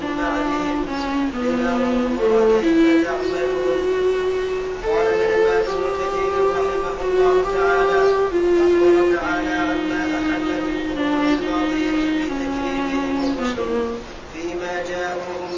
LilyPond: \new Staff \with { instrumentName = "viola" } { \time 4/4 \tempo 4 = 137 d'2 cis'4 b4~ | b4 a4 e'4 fis'4~ | fis'2. a'4~ | a'4 g'2. |
fis'4 g'2 f'4~ | f'4 dis'2.~ | dis'4 d'4 dis'2 | cis'2~ cis'8 b8 ais4 | }